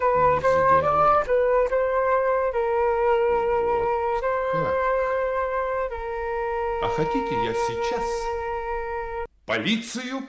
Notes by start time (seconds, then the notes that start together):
0.00 B4
0.42 C5
0.81 D5
1.26 B4
1.70 C5
2.52 A#4
4.21 C5
5.89 A#4